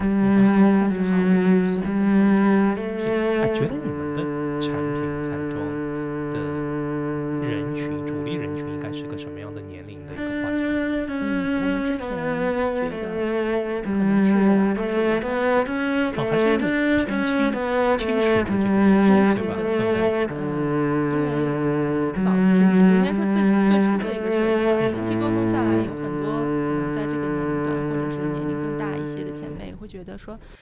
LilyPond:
\new Staff \with { instrumentName = "cello" } { \time 4/4 \tempo 4 = 65 g4 fis4 g4 a4 | d1~ | d2. d'4 | cis'4 b4 a4 g4 |
a8 b8 cis'8 a8 d'8 cis'8 b8 a8 | g4 a4 d2 | fis4 g4 a4 a,4 | d1 | }